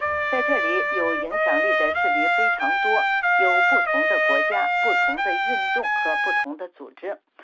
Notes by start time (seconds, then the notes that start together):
0.00 D5
1.30 D#5
1.94 F5
2.59 G5
3.22 F5
3.86 D#5
4.51 F5
5.17 G5
5.82 G#5